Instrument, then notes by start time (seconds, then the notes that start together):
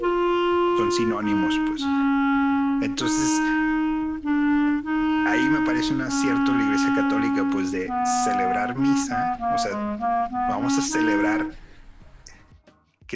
clarinet
0.00 F4
1.18 D#4
1.76 C#4
2.97 D#4
4.23 D4
4.82 D#4
6.04 C#4
7.85 B3
8.75 C#4
9.06 B3
9.38 A#3
9.67 G#3
9.98 A#3
10.29 B3
10.56 C#4
10.88 D#4